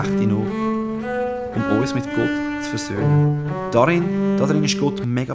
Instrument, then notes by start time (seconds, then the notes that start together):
double bass
0.00 G3
0.49 A3
1.01 B3
1.56 C#4
2.05 D4
2.99 D3
3.48 F#3
4.01 G3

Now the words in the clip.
echte Not. Um uns mit Gott zu versöhnen. Darin Darin ist Gott mega